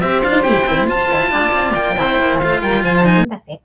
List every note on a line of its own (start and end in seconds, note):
0.00 0.23 C4
0.00 0.22 G4
0.00 1.31 C5
0.00 0.21 E5
0.21 0.44 D4
0.21 0.42 F4
0.21 0.42 F5
0.42 0.65 E4
0.42 0.64 G4
0.42 0.86 G5
0.65 0.86 C4
0.65 0.87 E4
0.86 1.08 F4
0.86 1.96 F4
0.86 1.74 A5
1.12 1.30 E4
1.30 1.52 D4
1.30 1.96 D5
1.52 1.74 C4
1.74 1.95 A#3
1.74 2.39 G5
1.96 2.19 C4
1.96 2.40 E4
1.96 2.61 C5
2.19 2.41 A#3
2.39 2.62 A3
2.39 3.04 F4
2.39 2.60 F5
2.61 2.83 G3
2.61 2.82 A#4
2.61 2.83 G5
2.83 3.25 F3
2.83 3.25 C5
2.83 2.95 G#5
2.97 3.05 A5
3.04 3.25 D#4
3.04 3.25 G#5